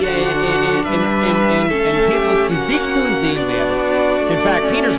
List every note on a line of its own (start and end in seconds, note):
0.00 0.86 D3
0.00 1.67 D4
0.00 0.85 F#4
0.00 0.83 F#5
0.83 1.68 G3
0.83 1.68 B4
0.83 2.50 E5
1.68 2.52 A3
1.68 3.35 C#4
1.68 2.10 A4
2.10 2.51 G4
2.50 3.35 A#3
2.50 4.98 F#4
2.50 3.33 F#5
3.34 4.19 B3
3.34 4.60 D4
3.34 4.98 D5
4.19 4.98 A3
4.60 4.98 C#4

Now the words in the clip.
ihr äh, im, im, in, in Petrus Gesicht nun sehen werdet. In fact, Peter's